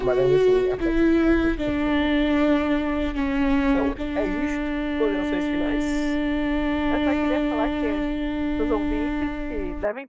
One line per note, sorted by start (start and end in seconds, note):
0.00 0.78 F#4
0.80 1.58 E4
1.58 3.14 D4
3.14 3.93 C#4
3.98 9.85 D4